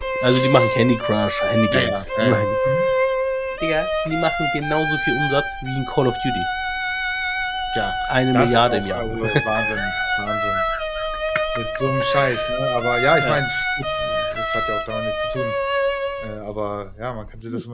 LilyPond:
\new Staff \with { instrumentName = "violin" } { \time 4/4 \tempo 4 = 117 c''2 d''2 | c''2. dis''4 | f''4 g''2 fis''4~ | fis''1~ |
fis''2 gis''4 fis''4 | e''4 dis''2 cis''4 | dis''4 f''4 fis''4 dis''4 | e''4 dis''4 cis''2 | }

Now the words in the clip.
also die machen Candy Crush, Handy Games. Ja, ja, ja. Mhm. Digga, die machen genauso viel Umsatz wie in Call of Duty. Ja. Eine Milliarde auch, im Jahr. Also Wahnsinn, Wahnsinn. Mit so einem Scheiß, ne? Aber ja, ich ja. meine, das hat ja auch damit nichts zu tun. Äh, aber ja, man kann sich das hm.